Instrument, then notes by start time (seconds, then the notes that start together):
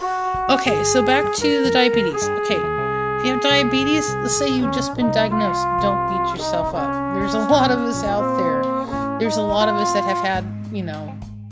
trombone
0.00 F#4
0.66 G#4
1.40 A#4
2.12 G#4
4.60 C#4
4.99 D#4
5.30 F4
6.38 D#4
6.75 C#4
8.16 C4
8.89 C#4
9.23 D#4
9.58 F4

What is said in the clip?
Okay, so back to the diabetes. Okay, if you have diabetes, let's say you've just been diagnosed, don't beat yourself up. There's a lot of us out there. There's a lot of us that have had, you know,